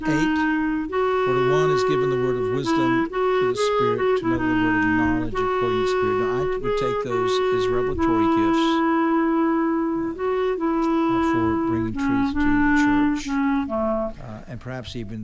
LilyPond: \new Staff \with { instrumentName = "clarinet" } { \time 4/4 \tempo 4 = 136 dis'2 fis'2~ | fis'2 e'4 fis'4 | gis'4 fis'8 e'8 dis'2 | fis'2. gis'4 |
fis'2 e'2~ | e'2. fis'4 | e'2. cis'4 | d'2 cis'4 a4 | }